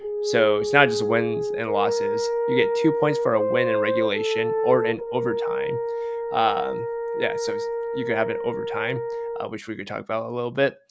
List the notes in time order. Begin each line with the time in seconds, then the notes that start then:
0.00 G#4
1.65 A#4
3.30 C5
4.12 A4
4.97 A#4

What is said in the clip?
So it's not just wins and losses. You get two points for a win in regulation or in overtime. Um, yeah, so you could have it overtime, uh, which we could talk about a little bit.